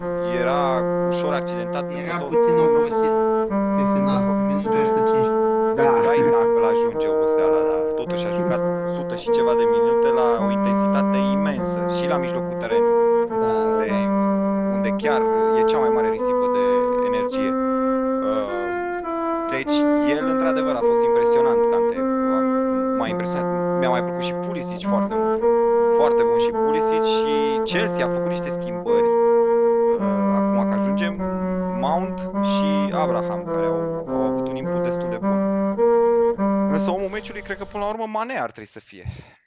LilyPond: \new Staff \with { instrumentName = "bassoon" } { \time 4/4 \tempo 4 = 52 f2 ais8 a8 g4 | a4 ais4 dis4 f4 | ais4 g4 f4 ais8 a8 | g4 a4 b4 c'4 |
f'8 e'8 d'8 c'8 ais4 c'4 | f4. g16 a16 ais4 a4 | f4 ais4 g4 fis4 | g8 f8 e8 c8 f8 g8 ais8 g8 | }